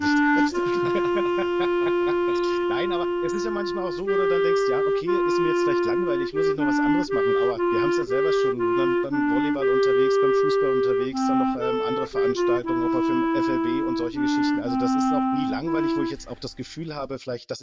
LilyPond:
\new Staff \with { instrumentName = "clarinet" } { \time 4/4 \tempo 4 = 119 d'4 f'2.~ | f'1 | g'2 f'2~ | f'8 g'8 d'4 g'4 f'4 |
g'4 f'4 d'4 g'4~ | g'2 c'4 a'4 | g'8 f'8 e'2. | d'4 c'2 e'4 | }